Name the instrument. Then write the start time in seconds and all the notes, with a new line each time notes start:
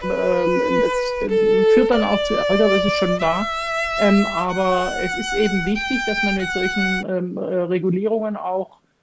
violin
0.00 B4
1.29 A4
1.92 D5
3.19 E5
4.49 F#5
5.74 G5
6.39 F#5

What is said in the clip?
Ähm, das ähm, führt dann auch zu Ärger, das ist schon. Ähm, aber es ist eben wichtig, dass man mit solchen ähm, Regulierungen auch